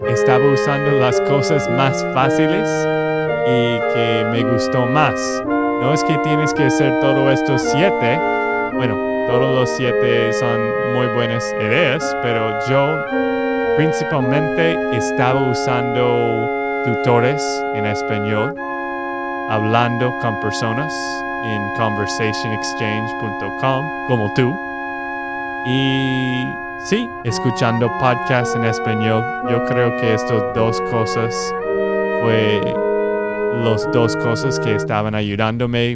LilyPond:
<<
  \new Staff \with { instrumentName = "trumpet" } { \time 4/4 \tempo 4 = 55 dis''4 f''4 g''4 f''4 | dis''4 f''4 g''4 f''4 | dis''2. f''4 | g''4 gis''4 f''2~ |
f''4 gis''2.~ | gis''1~ | gis''4 ais''8 gis''8 fis''4 dis''4 | cis''4 dis''4 b'4 ais'4 | }
  \new Staff \with { instrumentName = "horn" } { \time 4/4 c''4 d''4 dis''4 d''4 | c''4 ais'2~ ais'8 gis'8 | g'4 c''2 cis''4~ | cis''4 dis''4 cis''2~ |
cis''1~ | cis''1~ | cis''2.~ cis''8 b'8 | ais'2~ ais'8 gis'4 g'8 | }
  \new Staff \with { instrumentName = "trombone" } { \time 4/4 gis'2 ais'4. gis'8 | g'4 f'4 dis'4 d'4 | dis'4 gis'2. | ais'4 gis'2.~ |
gis'4 f'2.~ | f'1~ | f'4 fis'8 f'8 fis'2~ | fis'4 dis'2. | }
  \new Staff \with { instrumentName = "tuba" } { \time 4/4 gis4 g8 f8 dis4 ais4 | c'4 d'4 dis'4 ais4 | c'8 ais8 gis2 cis'4 | c'8 ais8 c'4 cis'2~ |
cis'1~ | cis'1~ | cis'4 fis4 ais4 b4 | fis4 g4 gis4 dis4 | }
>>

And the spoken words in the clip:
estaba usando las cosas más fáciles y que me gustó más. No es que tienes que hacer todo estos siete. Bueno, todos los siete son muy buenas ideas, pero yo principalmente estaba usando tutores en español, hablando con personas en conversationexchange.com, como tú. Y sí, escuchando podcasts en español, yo creo que estas dos cosas fue las dos cosas que estaban ayudándome